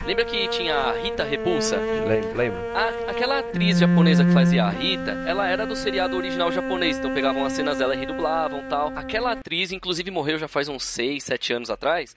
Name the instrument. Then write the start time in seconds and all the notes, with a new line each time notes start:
cello
0.01 A#3
1.18 A3
2.35 A#3
3.53 F3
4.73 C4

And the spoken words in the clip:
Lembra que tinha a Rita Repulsa? De- lem- Lembra? A- aquela atriz japonesa que fazia a Rita, ela era do seriado original japonês, então pegavam as cenas dela e redublavam tal. Aquela atriz, inclusive, morreu já faz uns 6, 7 anos atrás.